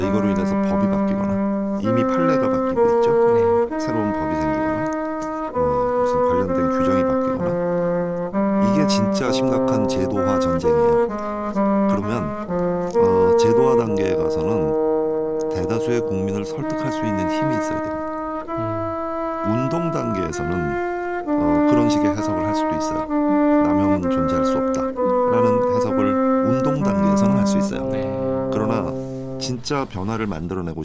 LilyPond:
\new Staff \with { instrumentName = "bassoon" } { \time 4/4 \tempo 4 = 65 g2 c'4 ais4 | dis'2 b4 c'4 | f4 g4 c4 c'8 ais8 | gis8 g8 gis8 f8 ais4 dis4~ |
dis2 dis'2 | e'2 f'4 d'4 | dis'4 d'4 c'4 b4 | c'4 g4 c2 | }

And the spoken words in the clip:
이거로 인해서 법이 바뀌거나 이미 판례가 바뀌고 있죠. 네. 새로운 법이 생기거나 뭐 무슨 관련된 규정이 바뀌거나 이게 진짜 심각한 제도화 전쟁이에요. 그러면 어, 제도화 단계에 가서는 대다수의 국민을 설득할 수 있는 힘이 있어야 됩니다. 음. 운동 단계에서는 어, 그런 식의 해석을 할 수도 있어요. 음. 남혐은 존재할 수 없다라는 음. 해석을 운동 단계에서는 할수 있어요. 네. 그러나 진짜 변화를 만들어내고